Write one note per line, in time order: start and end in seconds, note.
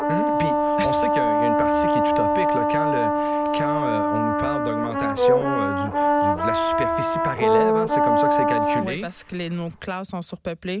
0.00 4.91 D4
4.91 5.15 C#4
5.15 5.40 B3
5.41 5.90 C#4
5.91 6.37 D4
6.37 7.35 E4
7.39 7.88 A3
7.88 8.86 D4